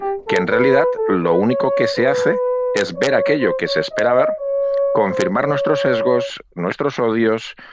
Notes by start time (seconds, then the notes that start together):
0.00 G4
0.26 A4
0.48 B4
0.95 A4
1.23 B4
1.46 C#5
1.94 B4
2.93 C#5
3.38 C5
3.64 C#5
3.90 D#5
4.37 C#5
5.08 C5
5.34 C#5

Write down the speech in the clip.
que en realidad lo único que se hace es ver aquello que se espera ver, confirmar nuestros sesgos, nuestros odios,